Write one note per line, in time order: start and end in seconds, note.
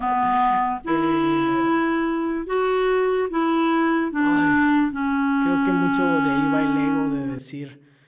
0.00 0.80 B3
0.84 2.46 E4
2.46 3.28 F#4
3.30 4.11 E4
4.11 4.91 D4
4.91 7.38 C#4